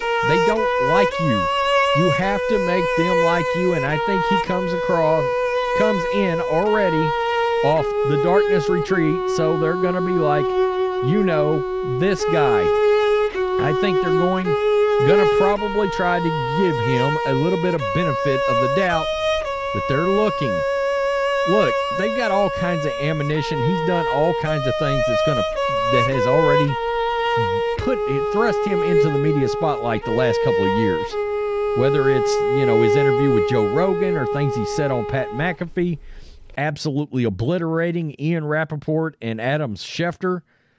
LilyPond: \new Staff \with { instrumentName = "violin" } { \time 4/4 \tempo 4 = 54 ais'8 b'8 cis''4 b'4. ais'8 | b'2 ais'4 gis'4 | fis'2. gis'4 | fis'4 gis'4 ais'2 |
cis''4 dis''8 cis''2~ cis''8~ | cis''4 ais'4 dis''4 cis''8 b'8 | ais'4 gis'2 ais'4 | gis'1 | }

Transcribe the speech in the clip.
they don't like you. You have to make them like you. And I think he comes across, comes in already off the darkness retreat. So they're going to be like, you know, this guy. I think they're going Gonna probably try to give him a little bit of benefit of the doubt, but they're looking. Look, they've got all kinds of ammunition. He's done all kinds of things that's gonna that has already put it thrust him into the media spotlight the last couple of years. Whether it's, you know, his interview with Joe Rogan or things he said on Pat McAfee, absolutely obliterating Ian Rapoport and Adam Schefter.